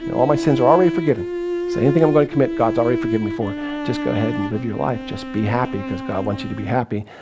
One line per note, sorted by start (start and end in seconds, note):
0.00 1.13 E4
1.14 2.27 F4
2.31 3.41 E4
3.41 4.51 D4
4.51 6.78 C4